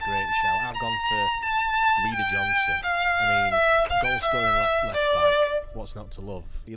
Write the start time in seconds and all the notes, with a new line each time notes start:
0.00 A5
0.74 A#5
1.42 A5
2.11 G5
2.83 F5
3.50 E5
3.90 F5
4.03 G5
4.21 E5
4.93 D5